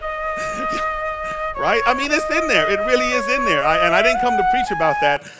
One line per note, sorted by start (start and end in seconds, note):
0.00 1.54 D#5
1.54 2.06 C#5
2.07 3.11 D#5
3.11 3.61 C#5
3.61 3.87 D#5
3.87 4.13 E5
4.13 4.65 F#5
4.66 5.17 G#5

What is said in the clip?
right? I mean, it's in there. It really is in there. I, and I didn't come to preach about that.